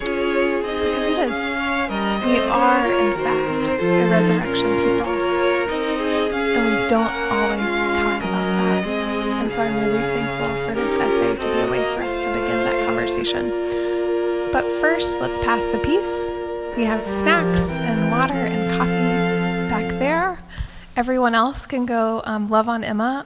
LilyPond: <<
  \new Staff \with { instrumentName = "violin" } { \time 4/4 \tempo 4 = 95 cis''4 dis''4 f''4 dis''4 | cis''4 c''2 ais'4 | cis''4 dis''4 f''4 fis''4 | f''4 dis''2 f''4~ |
f''4 ais'4 dis''4 f''4~ | f''4 d''2.~ | d''1 | g''4 f''2. | }
  \new Staff \with { instrumentName = "violin" } { \time 4/4 gis'2~ gis'8 cis''8 ais'8 c''8~ | c''8 ais'4. a'4 f'4 | ais'4. gis'4. ais'4 | f'4 ais'4 gis'2~ |
gis'4 g'4 a'8 ais'8 c''4~ | c''4 ais'2.~ | ais'1~ | ais'4 a'2. | }
  \new Staff \with { instrumentName = "viola" } { \time 4/4 f'4 dis'4 cis'4. c'8 | cis'8 f'8 fis'8 c'8 f'8 dis'8 cis'4 | f'4 dis'4 cis'2~ | cis'2 c'4 cis'4~ |
cis'4 dis'8 f'8 fis'4 f'4~ | f'1~ | f'2. g'4 | c'1 | }
  \new Staff \with { instrumentName = "cello" } { \time 4/4 cis'4 c'4 cis'4 g8 a8 | ais4 dis4 f4 ais,4 | ais4 c'4 cis'4 ais4 | gis4 fis4 gis4 cis4~ |
cis4 cis'4 c'8 ais8 a4~ | a4 ais2.~ | ais2~ ais8 a8 g8 f8 | e4 f2. | }
>>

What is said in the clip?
because it is. We are, in fact, a resurrection people. And we don't always talk about that. And so I'm really thankful for this essay to be a way for us to begin that conversation. But first, let's pass the peace. We have snacks and water and coffee back there. Everyone else can go um, love on Emma.